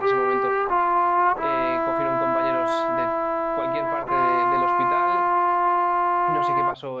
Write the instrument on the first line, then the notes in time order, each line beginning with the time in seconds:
trombone
0.00 G4
0.69 F4
1.37 E4
4.07 F4